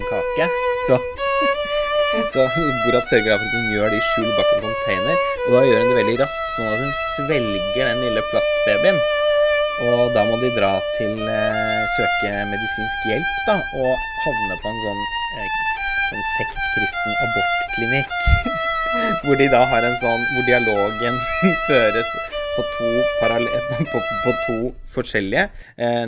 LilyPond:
\new Staff \with { instrumentName = "violin" } { \time 4/4 \tempo 4 = 78 b'4. cis''8 d''4 e''4 | fis''4 e''8 d''8 cis''4 b'4 | e''4. d''2~ d''8~ | d''2~ d''8 dis''8 f''4 |
g''2 a''4 ais''4 | a''8 g''8 a''8 g''8 f''4 g''8 f''8 | e''4 f''4 g''4 e''4~ | e''4 d''2 e''4 | }